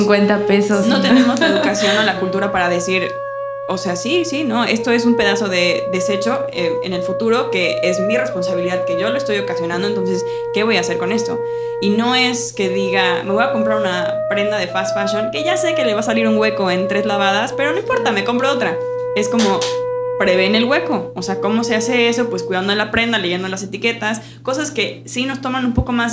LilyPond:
\new Staff \with { instrumentName = "horn" } { \time 4/4 \tempo 4 = 85 gis'4 cis''4 dis''4 cis''4~ | cis''2~ cis''8. ais'4 cis''16~ | cis''4~ cis''16 b'8 cis''8 ais'8 dis''4 cis''16~ | cis''4~ cis''16 b'8 ais'2~ ais'16~ |
ais'4.~ ais'16 b'4 cis''4 dis''16~ | dis''8. e''4 dis''4 cis''4~ cis''16~ | cis''8. b'8 ais'8 b'2~ b'16~ | b'2 ais'2 | }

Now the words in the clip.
50 pesos. No tenemos la educación o la cultura para decir, o sea, sí, sí, no, esto es un pedazo de desecho eh, en el futuro que es mi responsabilidad, que yo lo estoy ocasionando, entonces, ¿qué voy a hacer con esto? Y no es que diga, me voy a comprar una prenda de fast fashion, que ya sé que le va a salir un hueco en tres lavadas, pero no importa, me compro otra. Es como, prevén el hueco. O sea, ¿cómo se hace eso? Pues cuidando la prenda, leyendo las etiquetas, cosas que sí nos toman un poco más